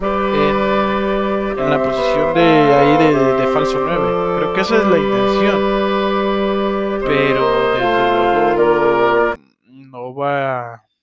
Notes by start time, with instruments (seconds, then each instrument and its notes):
0.00 bassoon G3, clarinet G4, oboe B4, flute D5
1.56 bassoon C4, oboe C5, flute E5
1.95 bassoon B3
2.33 bassoon A3, clarinet A4, flute F5
2.73 bassoon B3
3.11 bassoon C4, clarinet G4, flute E5
3.52 flute D5
3.90 bassoon F3, clarinet A4
4.66 bassoon G3, clarinet G4, oboe B4
7.00 bassoon C4, oboe C5, flute D#5
7.38 bassoon A#3
7.77 bassoon A3, clarinet F4, flute F5
8.55 bassoon A#3, oboe A#4, flute D5